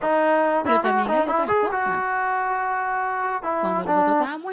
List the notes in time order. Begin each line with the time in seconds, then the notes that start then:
0.02 D#4
0.65 E4
0.84 F#4
1.08 D#4
1.27 E4
1.48 G#4
1.71 F#4
3.42 E4
3.86 D4